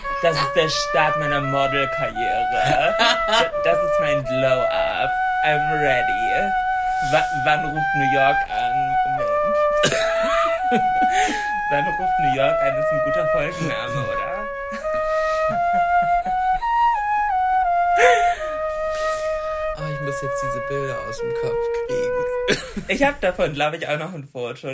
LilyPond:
\new Staff \with { instrumentName = "flute" } { \time 4/4 \tempo 4 = 85 cis''4 d''4 e''4 fis''4 | e''4 d''4 e''4 fis''4~ | fis''2. g''4 | fis''4 d''4 e''4 fis''4 |
gis''4 fis''8 e''8 dis''4 cis''4~ | cis''4 dis''4 f''4 fis''8 ais''8 | gis''8 fis''8 f''4 dis''2 | cis''2 ais'4 b'4 | }